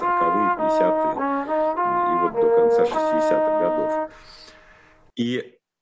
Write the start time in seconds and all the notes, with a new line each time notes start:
0.00 F4
0.57 D#4
1.17 C#4
1.46 D#4
1.76 F4
2.32 A#3
2.93 D#4